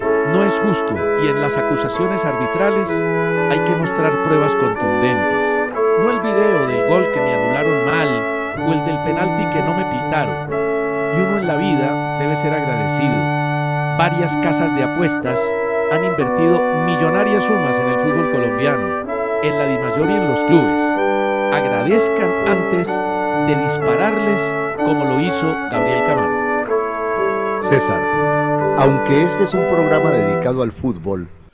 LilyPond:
<<
  \new Staff \with { instrumentName = "trumpet" } { \time 4/4 \tempo 4 = 63 a'4 b'4 cis''4 b'4 | a'4 d''4 cis''8 d''8 e''4~ | e''4 fis''2 e''4 | fis''1 |
e''4 d''2. | e''4 fis''4 g''4 e''4 | fis''4 e''4 fis''4 e''8 d''8 | cis''4 d''4 b'4 e''4 | }
  \new Staff \with { instrumentName = "horn" } { \time 4/4 e'2 a'4 gis'4 | a'8 gis'8 fis'8 gis'8 a'4 b'4 | a'1~ | a'1 |
ais'4 b'2. | a'2 b'4 a'4~ | a'2. gis'4 | a'2. g'4 | }
  \new Staff \with { instrumentName = "trombone" } { \time 4/4 cis'4 e'2~ e'8 d'8 | cis'4 d'4 e'4. d'8 | cis'4 d'2 cis'4 | d'1 |
e'4 fis'2 g'4 | e'4 d'2 cis'4 | d'4 cis'4 d'8 cis'8 d'4 | e'4 d'2 b4 | }
  \new Staff \with { instrumentName = "tuba" } { \time 4/4 a4 gis4 a4 e4 | fis4 b4 a4 gis4 | a4 d8 e8 fis8 d8 a4 | d2. d'4 |
cis'4 b2. | cis'4 d'4 g4 a8 g8 | fis8 d8 a4 d'8 cis'8 b4 | a8 g8 fis8 d8 g8 fis8 g8 e8 | }
>>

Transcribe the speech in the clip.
No es justo y en las acusaciones arbitrales hay que mostrar pruebas contundentes. No el video del gol que me anularon mal o el del penalti que no me pitaron. Y uno en la vida debe ser agradecido. Varias casas de apuestas han invertido millonarias sumas en el fútbol colombiano, en la Dimayor y en los clubes. Agradezcan antes de dispararles como lo hizo Gabriel Camargo. César, aunque este es un programa dedicado al fútbol,